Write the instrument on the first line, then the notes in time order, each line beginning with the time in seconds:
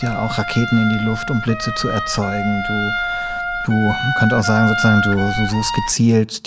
oboe
0.00 F5
1.47 D#5
2.20 F5
3.69 F#5
4.42 F5
5.16 F#5
5.52 A#5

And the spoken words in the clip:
ja auch Raketen in die Luft, um Blitze zu erzeugen. Du Du könnt auch sagen, sozusagen, du, du suchst gezielt